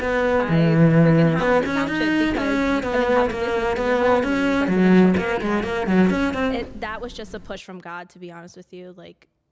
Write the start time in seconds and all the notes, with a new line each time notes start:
0.00 B3
0.49 E3
1.38 B3
1.66 C#4
1.87 D#4
2.37 C#4
2.83 B3
3.30 A#3
3.76 B3
4.23 C#4
4.67 F#3
5.17 A#3
5.41 G#3
5.63 A#3
5.87 F#3
6.10 C#4
6.33 C4